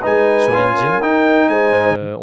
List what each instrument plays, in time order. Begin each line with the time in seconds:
0.00 tuba G#3, trombone D#4, horn B4, trumpet G#5
0.53 tuba C#4, trombone F4
0.74 horn A#4
1.01 tuba D#4, trombone D#4, trumpet G5
1.48 tuba G#3, horn C5, trumpet G#5